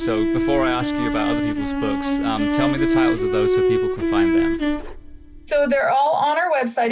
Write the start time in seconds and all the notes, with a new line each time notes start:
0.00 E4
0.79 D4
1.55 C#4
2.37 D4
2.77 E4
3.17 F#4
4.00 E4
4.59 D4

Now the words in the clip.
So before I ask you about other people's books, um, tell me the titles of those so people can find them. So they're all on our website.